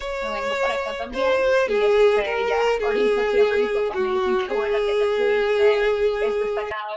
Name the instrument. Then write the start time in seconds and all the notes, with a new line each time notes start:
violin
0.00 C#5
1.13 C5
1.68 G#4
2.24 A#4
2.79 G#4
3.94 F#4
4.48 G#4